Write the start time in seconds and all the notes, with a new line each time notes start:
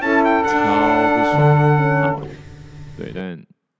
0.00 C#4 E4 A4 A5
0.24 G5
0.43 D4 F#5
1.32 D3
1.76 C#4